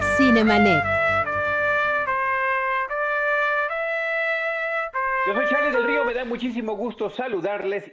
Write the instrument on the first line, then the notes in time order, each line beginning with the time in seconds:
trumpet
0.00 D5
0.46 F5
0.84 E5
1.25 D5
2.06 C5
2.89 D5
3.69 E5
4.93 C5
5.33 D5
5.73 A#4